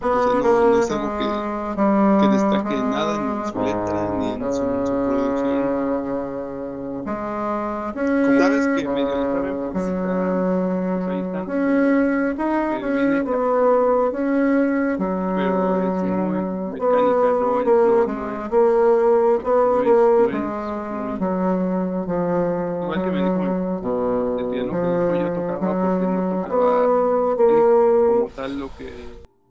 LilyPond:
\new Staff \with { instrumentName = "bassoon" } { \time 4/4 \tempo 4 = 68 b8 ais8 gis4 g4 gis4 | gis,4 cis2. | gis4 cis'4 cis4 fis4~ | fis4 cis'4 dis'8 cis'8 b4 |
cis'4 fis2 b4 | ais8 gis8 ais4 b8 ais8 gis4 | fis4 f4 fis4 b,4 | f4 fis4 b4 ais4 | }